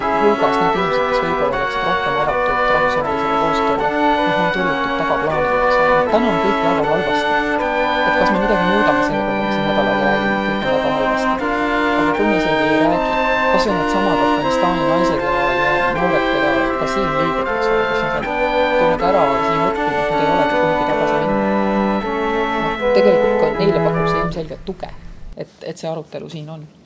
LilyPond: <<
  \new Staff \with { instrumentName = "oboe" } { \time 4/4 \tempo 4 = 79 e''2 fis''4 d''4 | e''4 fis''2 d''4 | e''4 fis''4 g''4 fis''4 | g''2. f''4 |
g''4 a''4 ais''2 | a''4 g''4 e''4 f''4 | g''4 e''4 fis''2 | e''2.~ e''8 d''8 | }
  \new Staff \with { instrumentName = "flute" } { \time 4/4 gis'8 a'8 b'4 cis''4 b'4 | a'4. b'8 cis''4 b'4 | a'2 b'4 c''4 | b'2 c''4 ais'4~ |
ais'4 c''4 ais'4 c''4~ | c''1 | b'4 a'2 b'4~ | b'4 a'4 b'8 a'8 gis'4 | }
  \new Staff \with { instrumentName = "trombone" } { \time 4/4 e'8 fis'8 g'4 fis'2 | e'4 d'4 cis'4 fis'4 | e'4 d'2.~ | d'2 dis'4 f'4 |
dis'2 f'4 c'4 | f'4 g'2 a'4 | d'4 e'4 d'2~ | d'4 cis'4 b4 e'4 | }
  \new Staff \with { instrumentName = "cello" } { \time 4/4 cis'4 b4 ais4 b4 | cis'4 d'4 ais4 b4 | cis'4 d'4 b4 d'4 | g2 c'4 d'4 |
dis'4 c'4 d'4 e'4 | f'4 e'4 c'4 a4 | b4 cis'4 d'8 cis'8 b8 a8 | g4 a4 gis4 e4 | }
>>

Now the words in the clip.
hulgas, need inimesed, kes võib-olla oleksid rohkem avatud rahvusvahelisele koostööle, noh, on tõrjutud tagaplaanile, eks ole, täna on kõik väga halvasti et kas me midagi muudame sellega, kui me siin nädal aega räägime, et kõik on väga halvasti. aga kui me isegi ei räägi, kas või needsamad Afganistani naised ja, ja noored, keda ka siin liigub, eks ole, kes on sealt tulnud ära, siin õppinud, nüüd ei olegi kuhugi tagasi minna. noh, tegelikult ka neile pakub see ilmselgelt tuge, et, et see arutelu siin on.